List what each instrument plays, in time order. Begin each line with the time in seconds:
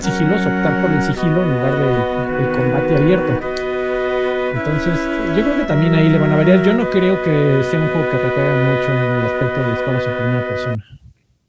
0.00 cello F#3, viola C#4, trumpet A#4, clarinet F#5
1.15 viola B3, cello B3, trumpet F#4, clarinet D#5
2.26 cello D#3, clarinet B4
3.40 cello B3, viola F#4, trumpet B4, clarinet D#5
4.54 cello C#4, viola E4, clarinet E5
5.67 cello F#3, viola F#4, trumpet A#4
6.79 cello B3, trumpet B4, clarinet D#5